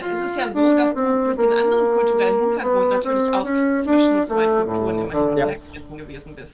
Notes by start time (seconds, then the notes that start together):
0.00 F4
0.54 D4
0.94 C4
1.36 A#3
2.61 B3
3.04 C4
3.43 C#4
3.85 D4
4.28 A3
4.65 A2
5.11 D3